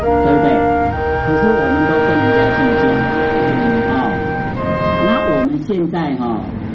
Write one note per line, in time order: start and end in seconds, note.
0.00 0.91 A#3
0.00 0.94 D4
0.00 4.55 A#4
0.00 0.91 F5
0.91 4.55 D#3
0.91 5.45 D#4
0.91 4.55 G5
4.55 5.45 G#3
4.55 5.45 C5
4.55 5.45 D#5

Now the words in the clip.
对不对？可是我们都跟人家计较，哦，那我们现在哈。